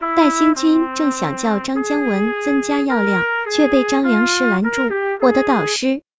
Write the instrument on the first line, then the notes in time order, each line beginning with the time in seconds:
trumpet
0.01 E4
0.55 C4
1.75 G#4
2.88 A#4
3.46 G#4
4.04 F4
4.63 A#4
4.90 G4
5.20 G#4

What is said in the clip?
戴兴军正想叫张姜文增加药量，却被张良石拦住。我的导师，